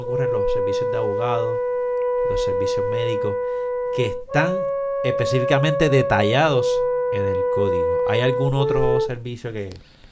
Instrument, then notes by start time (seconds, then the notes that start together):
horn
0.00 B4
4.28 C#5
6.45 B4
8.55 A4